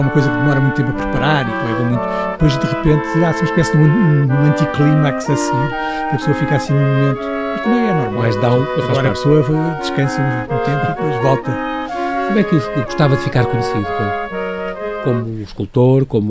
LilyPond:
<<
  \new Staff \with { instrumentName = "flute" } { \time 4/4 \tempo 4 = 126 a'2 b'4 cis''4 | d''4 e''4 c''2~ | c''4 d''4 dis''4 ais''4 | g''4 gis''4 dis''4 e''4 |
fis''4 dis''2. | fis''2 f''4 fis''8 ais''8 | gis''4 f''4 dis''4 cis''4 | fis''4 f''4 dis''2 | }
  \new Staff \with { instrumentName = "oboe" } { \time 4/4 fis'2 g'2 | a'4 b'4 a'2~ | a'4 g'2 ais'4~ | ais'4 gis'4 c''4 cis''4~ |
cis''4 b'2. | ais'4 gis'4 c''4 cis''4 | dis''4 cis''4. c''8 gis'4 | cis''2. c''4 | }
  \new Staff \with { instrumentName = "clarinet" } { \time 4/4 d'2. e'4 | a4 e'2. | f'4 d'4 c'4 f'4 | dis'2 gis'2 |
fis'1~ | fis'8 f'8 dis'4 gis'4 fis'8 f'8 | dis'4 f'8 fis'8 gis'4 f'4 | fis'4 gis'4 ais'4 gis'8 fis'8 | }
  \new Staff \with { instrumentName = "bassoon" } { \time 4/4 d2 g4 fis8 e8 | fis4 gis4 a2~ | a4 b4 c'4 d'4 | dis'4 c'4 gis4 cis'4 |
ais4 b2. | dis'8 cis'8 c'4 ais8 gis8 ais4 | c'4 cis'4 gis4 cis4 | ais4 gis4 fis4 gis4 | }
>>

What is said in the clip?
uma coisa que demora muito tempo a preparar e que leva muito. Depois, de repente, há assim uma espécie de um, um anticlímax a seguir que a pessoa fica assim num momento. Mas também é normal. Mais down, Agora a pessoa descansa um, um tempo e depois volta. Como é que gostava de ficar conhecido, Rui? Como escultor, como